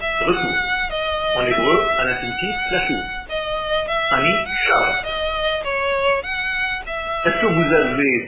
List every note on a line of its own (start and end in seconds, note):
0.00 0.30 E5
0.32 0.89 F#5
0.89 1.49 D#5
1.49 2.07 E5
2.07 3.25 F#5
3.29 3.87 D#5
3.87 4.45 E5
4.45 5.03 F#5
5.03 5.63 D#5
5.64 6.22 C#5
6.22 6.82 F#5
6.86 8.03 E5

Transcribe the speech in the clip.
retour. En hébreu, un infinitif, la chose. Ani shav. Est-ce que vous avez